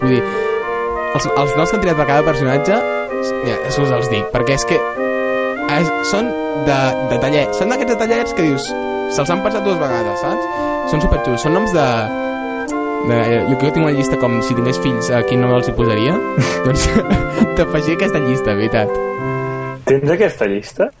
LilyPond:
<<
  \new Staff \with { instrumentName = "trumpet" } { \time 4/4 \tempo 4 = 97 d''4. dis''8 f''4 d''4 | f''4 dis''2 d''4 | dis''4 f''4 g''2 | f''2 g''2 |
a''2 g''8 a''8 g''4~ | g''8 f''2 e''4 d''8~ | d''4. c''4 d''8 e''8 f''8 | e''8 d''2 c''4. | }
  \new Staff \with { instrumentName = "horn" } { \time 4/4 ais'2 c''4 ais'4 | d''4 c''2 ais'4 | c''4 ais'2 c''4~ | c''4 ais'8 gis'8 g'4 c''4~ |
c''4 d''4. c''8 d''8 c''8 | ais'8 a'4 g'2 a'8~ | a'8 g'8 f'8 e'4 a'8 g'8 f'8 | g'8 a'8 g'2. | }
  \new Staff \with { instrumentName = "trombone" } { \time 4/4 g'4 f'2~ f'8 g'8 | gis'4 g'4 fis'4 f'4 | g'4 f'4 dis'2~ | dis'4 cis'4 d'4 e'4 |
f'2.~ f'8 e'8~ | e'8 f'4 d'4 c'4.~ | c'8 b4 c'2~ c'8~ | c'2 b4 e'4 | }
  \new Staff \with { instrumentName = "tuba" } { \time 4/4 g8 a8 ais4 a4 ais4 | b4 c'8 ais8 a4 ais4 | c'4 d'4 dis'8 d'8 c'8 ais8 | gis4 ais4 b4 c'4 |
f'8 e'8 d'8 c'8 ais8 a8 ais8 c'8~ | c'8 d'4 b4 c'4 f8~ | f8 g4 a8 g8 f8 e8 d8 | e8 f8 g2 c4 | }
>>